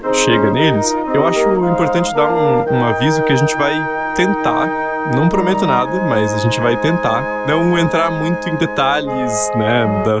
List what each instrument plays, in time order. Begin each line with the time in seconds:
0.00 bassoon C4, saxophone D#4, horn G#4, flute C5
0.27 bassoon C#4
0.54 bassoon D#4, horn G4, flute A#4
0.81 horn F4
1.03 bassoon C4, flute D#5
1.09 horn G4
1.34 bassoon A#3
1.59 bassoon G#3, horn C5, flute F5
2.11 bassoon A#3, saxophone D4, horn A#4
2.63 bassoon D#3, saxophone D#4, flute G5
4.26 bassoon D#4
5.31 bassoon G3, flute A#5
5.83 bassoon G#3, horn C5, flute G#5
9.03 saxophone G#4, flute D#5
9.83 bassoon F#3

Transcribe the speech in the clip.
chega neles. Eu acho importante dar um, um aviso que a gente vai tentar não prometo nada, mas a gente vai tentar não entrar muito em detalhes, né, da